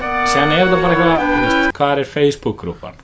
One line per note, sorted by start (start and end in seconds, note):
0.00 1.15 A#3
0.00 0.58 B3
0.00 0.58 D5
0.00 1.16 F#5
0.59 0.88 F#4
0.59 1.18 C#5
0.90 1.18 E4
1.16 1.43 B3
1.16 1.45 D4
1.16 1.71 B4
1.16 1.71 G5
1.43 1.71 C#4
1.43 1.71 E4